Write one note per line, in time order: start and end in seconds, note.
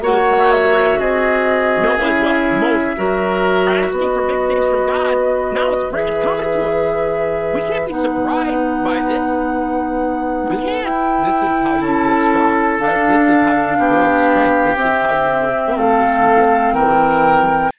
0.00 0.98 A#3
0.00 1.98 F#4
0.00 0.99 C#5
0.00 0.51 F#5
0.51 1.00 E5
0.99 1.97 C4
0.99 2.96 G#4
0.99 1.96 D#5
1.96 2.95 C#4
1.96 2.95 E4
1.96 3.93 E5
2.95 3.91 F#3
2.95 5.91 F#4
2.95 3.91 A#4
3.91 5.88 B3
3.91 11.78 B4
3.97 5.91 D#5
5.91 7.88 E3
5.91 7.88 G#4
5.91 7.87 E5
7.88 10.83 B3
7.88 10.82 D#4
7.88 10.84 F#5
10.82 12.79 E4
10.82 11.81 E4
10.82 11.82 G5
11.81 12.79 C#4
11.81 13.77 A4
11.81 12.80 A5
12.79 14.76 D4
12.79 13.78 D4
12.79 14.77 F5
13.78 14.75 B3
13.78 15.75 G4
14.75 15.73 C4
14.75 17.71 C4
14.75 15.75 E5
15.75 16.72 A3
15.75 16.74 A4
15.75 16.74 F5
16.72 17.70 E3
16.72 17.71 A#4
16.72 17.71 G5